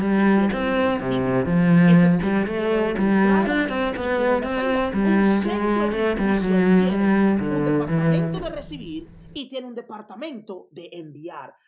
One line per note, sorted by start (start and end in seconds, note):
0.00 0.49 G3
0.52 0.99 C4
0.99 1.45 C3
1.45 2.19 F3
2.22 2.46 G3
2.46 2.95 A3
2.97 3.45 G3
3.45 3.68 D4
3.68 3.93 C4
3.96 4.42 B3
4.42 4.92 C4
4.93 5.42 G3
5.43 5.92 G#3
5.92 6.16 A3
6.18 6.41 G3
6.41 6.90 F#3
6.90 7.39 G3
7.39 7.87 D3
7.87 8.36 E3